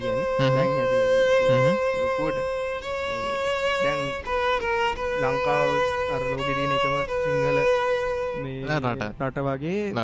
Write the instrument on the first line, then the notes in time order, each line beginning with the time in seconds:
violin
0.00 C5
2.81 C#5
4.25 B4
4.60 A#4
4.95 B4
6.38 C#5
7.07 B4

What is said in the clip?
කියන්න. දැන් හ්ම්. ලොකුවට දැන් ලංකාව අර ලෝකෙ තියෙන එකම සිංහල මේ රට. වගේ.